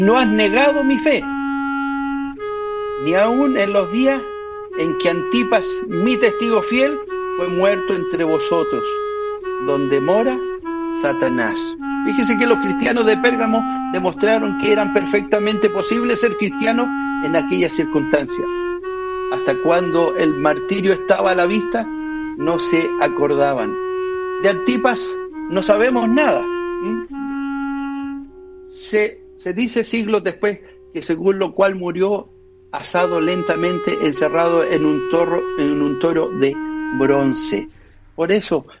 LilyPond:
\new Staff \with { instrumentName = "clarinet" } { \time 4/4 \tempo 4 = 51 dis'4 cis'4 gis'2 | fis'4 gis'4 fis'4 gis'4 | fis'4 e'4 cis'4 c'4 | cis'4 gis'4 cis'4 dis'8 f'8 |
fis'2 f'8 dis'8 f'4 | fis'4. dis'8 f'4 cis'4 | fis'1 | gis'4 fis'2 dis'4 | }